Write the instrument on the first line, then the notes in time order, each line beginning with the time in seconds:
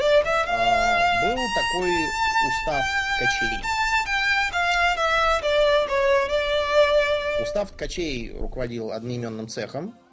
violin
0.00 D5
0.24 E5
0.46 F5
1.36 A#5
1.81 A5
2.71 G5
3.63 A5
4.05 G5
4.52 F5
4.96 E5
5.42 D5
5.88 C#5
6.28 D5